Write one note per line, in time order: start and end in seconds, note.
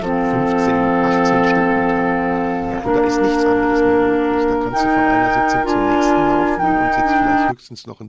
0.00 2.81 F3
0.00 2.83 C4
0.00 2.82 A4
0.00 4.71 F5
2.82 4.71 A#3
2.82 4.71 D4
2.82 7.51 A#4
4.71 5.63 D#4
4.71 5.64 D#4
4.71 5.65 G5
5.63 6.58 D4
5.63 6.57 F4
5.63 6.58 G#5
6.58 7.52 D#4
6.58 7.03 D#4
6.58 7.52 G5
7.03 7.50 D4